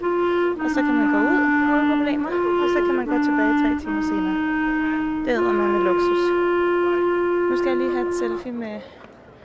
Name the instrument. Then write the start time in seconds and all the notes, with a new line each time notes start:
clarinet
0.00 F4
0.55 D#4
0.73 D4
2.28 F4
3.03 D4
3.81 D#4
5.34 F4